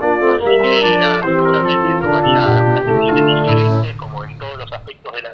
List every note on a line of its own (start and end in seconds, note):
0.00 0.19 A#3
0.00 0.20 D4
0.00 0.41 F4
0.00 0.41 D5
0.19 0.39 A3
0.19 0.38 C4
0.38 0.83 G3
0.38 0.59 A#3
0.38 1.01 A#4
0.45 0.82 E5
0.61 0.79 C4
0.79 1.22 F3
0.79 1.20 D4
0.79 1.21 D5
1.02 1.22 A4
1.21 1.60 E3
1.21 2.03 C4
1.21 1.63 G4
1.21 1.42 C5
1.44 1.64 A#4
1.60 1.80 F3
1.60 2.85 F4
1.60 2.01 A4
1.80 2.00 E3
2.01 2.23 D3
2.01 2.84 D4
2.01 2.21 A#4
2.22 2.44 C3
2.22 2.42 A4
2.44 2.65 A#2
2.44 3.05 G4
2.65 2.85 B2
2.84 3.06 C#3
2.84 3.85 A3
2.84 3.24 E4
3.07 3.47 D3
3.07 3.47 F4
3.24 3.64 D4
3.47 3.87 A2
3.47 3.87 E4
3.66 3.86 C#4